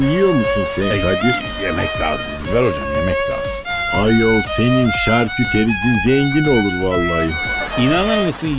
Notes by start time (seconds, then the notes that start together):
0.00 C#5
0.81 D#5
1.21 F5
1.39 D#5
2.44 C#5
3.64 F5
4.07 F#5
4.46 D#5
4.85 F5
5.27 F#5
5.68 G#5
6.08 F#5
6.90 E5
7.28 F#5
7.70 D#5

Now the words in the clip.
yiyor musun sen Ey, Kadir? Yemek lazım. Ver hocam yemek lazım. Ayol senin şarkütericin zengin olur vallahi. İnanır mısın